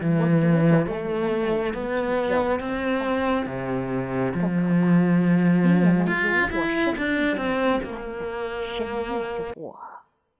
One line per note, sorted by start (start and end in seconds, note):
0.00 0.86 E3
0.86 1.73 A3
1.73 2.59 B3
2.59 3.46 C4
3.46 4.33 C3
4.34 6.06 F3
6.06 6.50 F4
6.51 6.94 E4
6.97 7.37 D4
7.37 7.80 C4
7.83 9.54 A#3